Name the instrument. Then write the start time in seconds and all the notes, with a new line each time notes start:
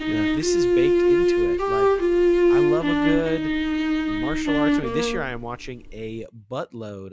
viola
0.00 D#4
0.41 F4
1.58 G4
1.99 F4
2.82 D4
3.25 D#4
4.45 D4
4.82 A#3